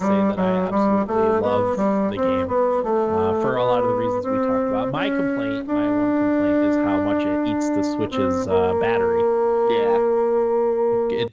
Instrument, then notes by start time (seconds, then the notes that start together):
bassoon
0.00 G3
0.36 F#3
0.70 G3
1.07 A3
1.42 B3
1.76 G3
2.16 C4
2.47 B3
2.83 A3
3.53 B3
4.23 C4
4.93 C#4
5.67 D4
8.10 C4
8.48 A#3